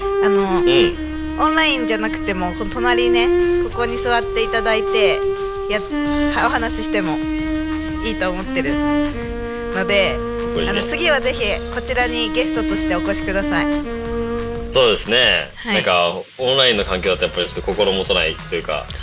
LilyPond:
\new Staff \with { instrumentName = "viola" } { \time 4/4 \tempo 4 = 130 g'4 f'4 dis'2~ | dis'2 f'2 | g'1~ | g'8. d'4 dis'2~ dis'16~ |
dis'2~ dis'16 c'8 d'4 ais16~ | ais1~ | ais2 dis'2~ | dis'4 d'4 ais2 | }